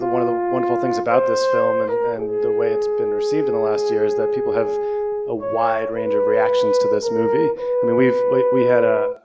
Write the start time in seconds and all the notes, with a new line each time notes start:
0.00 F4
1.07 C5
1.88 A#4
2.17 G#4
5.39 C#5
5.95 B4
7.01 A#4
7.57 B4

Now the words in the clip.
the, one of the wonderful things about this film and, and the way it's been received in the last year is that people have a wide range of reactions to this movie. I mean, we've we, we had a,